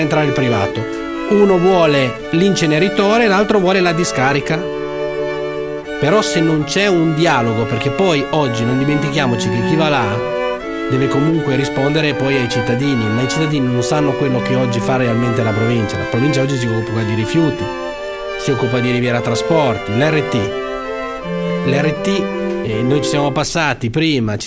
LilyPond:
<<
  \new Staff \with { instrumentName = "violin" } { \time 4/4 \tempo 4 = 82 d''4 e''2 fis''4~ | fis''4 e''4 d''2 | fis''4 f''2~ f''8 fis''8~ | fis''8 a''4 d''4 e''4 fis''8~ |
fis''8 g''4 fis''4 d''4.~ | d''8 e''8 f''8 g''4 a''4.~ | a''4 g''4 f''2 | e''4 d''2 c''4 | }
  \new Staff \with { instrumentName = "violin" } { \time 4/4 a'4. b'8 cis''4 d''4~ | d''4 cis''4 a'2 | d''4 cis''2.~ | cis''4. b'4 a'4.~ |
a'8 b'4 cis''4 b'4.~ | b'8 c''2. d''8~ | d''2 c''4 d''4~ | d''8 c''4. b'4 g'4 | }
  \new Staff \with { instrumentName = "viola" } { \time 4/4 fis'4 e'4 a'2~ | a'4. g'8 fis'2 | a'4 gis'2~ gis'8 cis'8~ | cis'8 fis'2 e'4 d'8~ |
d'4. cis'4 fis'4 g'8~ | g'2 e'8 f'4.~ | f'8 g'4. a'4 g'4~ | g'8 a'16 ais'16 a'4 g'8 f'8 e'4 | }
  \new Staff \with { instrumentName = "cello" } { \time 4/4 d'4 cis'4 a4 d'4~ | d'4 a4 d2 | d'4 cis'2~ cis'8 a8 | gis8 fis4 b4 cis'4 d'8~ |
d'8 b4 ais4 b4 g8~ | g8 c'8 d'8 e'8 c'8 f'8 e'8 d'8 | c'8 ais4. a4 b4 | c'4 f4 g4 c4 | }
>>